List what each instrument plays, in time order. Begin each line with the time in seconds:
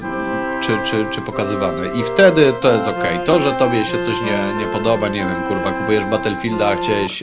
0.00 bassoon C3, clarinet E4, oboe G4, flute C5
1.30 bassoon C4, clarinet G4, oboe C5, flute E5
1.97 bassoon A#3
2.58 bassoon A3, clarinet C4, flute F5
2.92 bassoon F3, clarinet F4
3.25 bassoon C4, flute G5
3.59 clarinet E4
3.86 bassoon F3, clarinet F4, flute A5
4.21 bassoon G3
4.55 bassoon A3
4.84 bassoon F3
5.15 bassoon C4, clarinet E4, flute G5
6.46 bassoon F3, clarinet F4, flute A5